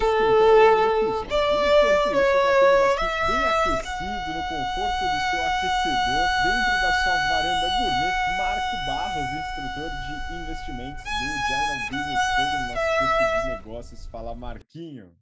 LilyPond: \new Staff \with { instrumentName = "violin" } { \time 4/4 \tempo 4 = 141 a'2. d''4~ | d''4 cis''2 e''4~ | e''4 fis''2.~ | fis''1~ |
fis''1~ | fis''1~ | fis''2 gis''2 | fis''2 e''2 | }